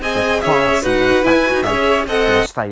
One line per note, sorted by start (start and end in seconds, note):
0.00 0.41 C4
0.00 0.82 G#4
0.00 0.43 D#5
0.00 0.40 G#5
0.40 0.82 C#4
0.40 0.81 C#5
0.40 0.81 E5
0.81 1.23 D#4
0.81 1.23 F#4
0.81 1.64 B4
0.81 1.24 F#5
1.23 1.43 E4
1.23 1.53 E4
1.23 1.62 G#5
1.46 1.64 F#4
1.53 1.64 D#4
1.62 2.06 C#4
1.62 2.06 G#4
1.62 2.06 C#5
1.62 2.03 E5
2.06 2.46 C4
2.06 2.46 A4
2.06 2.46 D#5
2.06 2.46 F#5